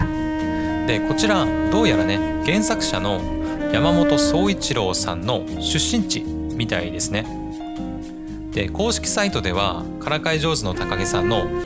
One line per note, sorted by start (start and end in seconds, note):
0.00 3.57 D#4
3.58 4.47 D4
4.47 10.73 D#4
10.75 11.64 F4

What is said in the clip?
でこちらどうやらね原作者の山本総一郎さんの出身地みたいですね。で公式サイトではからかい上手の高木さんの